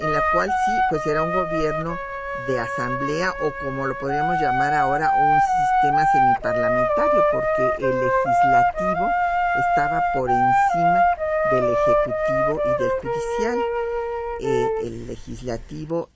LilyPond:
\new Staff \with { instrumentName = "flute" } { \time 4/4 \tempo 4 = 129 dis''4 fis''4 dis''2 | cis''1~ | cis''8. fis''2 g''4 fis''16~ | fis''8. g''4 dis''4 d''4 dis''16~ |
dis''8. c''4 f''4 dis''8 f''8.~ | f''2 g''4 f''4 | dis''4 d''4 dis''4 d''8 c''8 | ais'2. a'4 | }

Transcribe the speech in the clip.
en la cual sí, pues era un gobierno de asamblea o como lo podríamos llamar ahora un sistema semiparlamentario, porque el legislativo estaba por encima del ejecutivo y del judicial. Eh, el legislativo